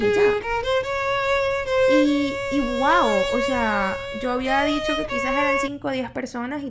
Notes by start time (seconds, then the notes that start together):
0.00 G#4
0.42 A#4
0.63 C5
0.83 C#5
1.65 C5
2.05 C#5
4.45 D#5
5.08 C#5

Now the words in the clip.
y ya. Y, wow, o sea, yo había dicho que quizás eran 5 o 10 personas y